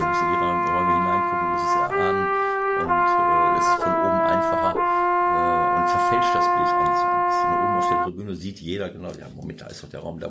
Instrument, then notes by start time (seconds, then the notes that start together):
trombone
0.00 F4
1.90 G4
2.88 F4
3.80 E4
4.76 F4